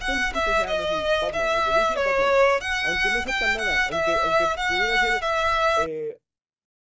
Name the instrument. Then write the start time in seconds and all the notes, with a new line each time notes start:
violin
0.00 F#5
0.34 E5
0.67 D#5
1.33 E5
1.96 C#5
2.60 F#5
3.27 G5
3.58 F#5
3.91 E5
4.56 F#5
5.21 E5